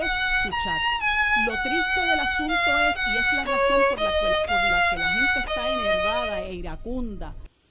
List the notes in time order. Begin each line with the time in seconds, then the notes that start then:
0.00 F#5
0.51 A#5
1.00 G#5
1.49 F#5
2.48 F5
2.95 F#5
3.45 C#5
3.97 D#5
4.47 F5
4.96 F#5
5.47 D#5